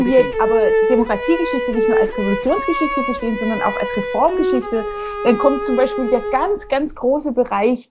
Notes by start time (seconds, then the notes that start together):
0.00 B4
0.33 A4
1.05 B4
1.74 A4
2.11 B4
2.49 C#5
3.19 B4
4.28 F#4
4.61 G#4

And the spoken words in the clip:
unbedingt. wir aber Demokratiegeschichte nicht nur als Revolutionsgeschichte verstehen, sondern auch als Reformgeschichte, dann kommt zum Beispiel der ganz ganz, ganz große Bereich